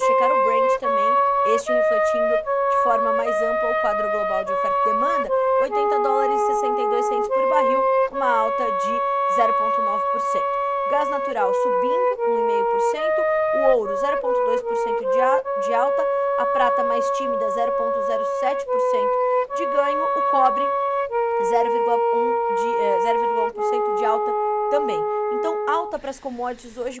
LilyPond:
\new Staff \with { instrumentName = "saxophone" } { \time 4/4 \tempo 4 = 74 c''4 cis''4 dis''4 cis''4 | dis''4. cis''4 c''8 gis'4~ | gis'4 c''4 cis''2~ | cis''2 b'4 ais'4 |
dis''4 cis''8 b'8 ais'8 c''8 cis''4~ | cis''2. b'4 | cis''2 ais'2~ | ais'4 gis'2. | }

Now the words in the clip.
checar o Brent também, este refletindo de forma mais ampla o quadro global de oferta e demanda, 80 dólares e 62 centos por barril, uma alta de 0,9%. Gás natural subindo 1,5%, o ouro 0,2% de, de alta, a prata mais tímida 0,07% de ganho, o cobre 0,1% de, 0,1% de alta também. Então, alta para as commodities hoje